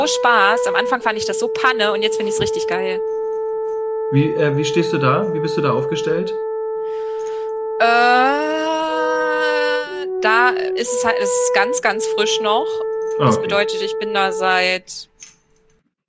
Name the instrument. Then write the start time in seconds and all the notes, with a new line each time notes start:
horn
0.00 B4
1.00 A4
8.88 B4
9.86 F#4
10.84 B4
11.83 A4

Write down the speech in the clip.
so Spaß. Am Anfang fand ich das so Panne und jetzt finde ich es richtig geil. wie, äh, wie stehst du da? Wie bist du da aufgestellt? Äh, da ist es halt, es ist ganz, ganz frisch noch. Ah, Das okay. bedeutet, ich bin da seit